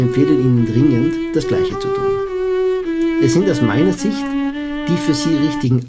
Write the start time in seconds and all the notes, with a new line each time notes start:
0.00 F#4
0.58 E4
1.41 F#4
1.71 G4
2.26 F#4
2.84 E4
3.40 D4
3.98 C#4
4.53 D4